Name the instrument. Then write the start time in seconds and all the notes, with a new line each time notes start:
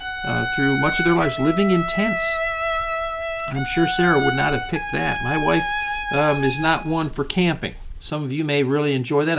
violin
0.00 F#5
1.19 E5
3.54 F#5
4.73 G#5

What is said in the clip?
uh, through much of their lives living in tents. I'm sure Sarah would not have picked that. My wife um, is not one for camping, Some of you may really enjoy that.